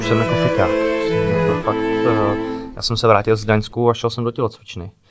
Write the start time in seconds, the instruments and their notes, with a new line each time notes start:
0.00 cello G#3, viola E4, violin B4 E5
0.26 cello E3, violin D5
0.53 cello A3, violin C5
0.82 violin A4
1.08 cello E3, violin B4
1.33 violin G#4
1.48 viola D4
1.61 cello A2, viola C4, violin E4 A4